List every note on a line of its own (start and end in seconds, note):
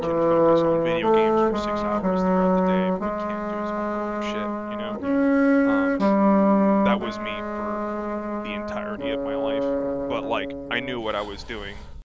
0.00 1.00 E3
1.01 1.51 A3
1.51 2.01 G#3
2.01 2.99 F#3
2.99 4.99 G#3
5.00 5.99 C#4
5.99 6.99 G3
6.99 8.97 G#3
8.97 10.97 C#3